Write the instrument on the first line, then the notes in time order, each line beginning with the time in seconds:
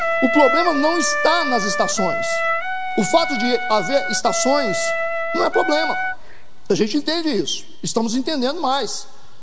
trumpet
0.00 E5
0.64 D5
1.96 E5
2.61 F#5
4.24 E5
5.52 F#5